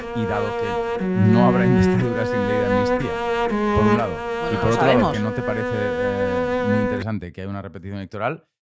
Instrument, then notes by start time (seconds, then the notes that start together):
cello
0.00 A#3
0.99 F#3
2.00 B3
3.01 A#3
3.50 G#3
4.00 A#3
5.00 B3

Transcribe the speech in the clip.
Y dado que no habrá investidura sin ley de amnistía, por un lado. Bueno, y por no otro sabemos. lado, que no te parece eh, muy interesante que haya una repetición electoral,